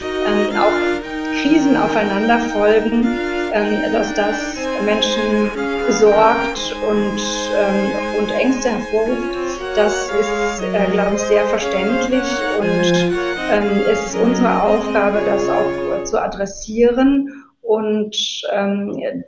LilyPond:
<<
  \new Staff \with { instrumentName = "violin" } { \time 4/4 \tempo 4 = 119 dis''4 f''4 g''2~ | g''2 f''4 g''4~ | g''4 gis''2 f''4 | g''4 gis''2.~ |
gis''2. fis''4 | f''4 dis''2 f''4 | fis''4 gis''4 fis''4 f''4 | dis''2 cis''2 | }
  \new Staff \with { instrumentName = "violin" } { \time 4/4 ais'1~ | ais'1~ | ais'4 c''2 gis'4 | ais'4 c''2.~ |
c''2 cis''2~ | cis''2 c''4 cis''8 c''8 | cis''4 c''4 cis''8 dis''8 gis'4 | ais'4 gis'2. | }
  \new Staff \with { instrumentName = "viola" } { \time 4/4 fis'4 f'4 dis'2~ | dis'2 f'4 dis'4~ | dis'2. cis'4~ | cis'4 dis'2.~ |
dis'2 f'4 fis'4 | gis'4 ais'4 gis'2 | cis'8 dis'8 f'4. dis'8 cis'4~ | cis'4 c'4 f'2 | }
  \new Staff \with { instrumentName = "cello" } { \time 4/4 dis'4 d'4 dis'4 dis4 | dis'2 d'4 dis'4 | d'4 c'4 gis4 cis'8 b8 | ais4 gis2.~ |
gis2 cis'8 c'8 ais4 | gis4 fis4 gis4 cis'4 | ais4 f4 ais8 c'8 cis'4 | fis4 gis4 cis2 | }
>>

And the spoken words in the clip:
ähm, auch Krisen aufeinander folgen, ähm, dass das Menschen besorgt und, ähm, und Ängste hervorruft. Das ist, äh, glaube ich, sehr verständlich und es ist unsere Aufgabe, das auch äh, zu adressieren und ähm,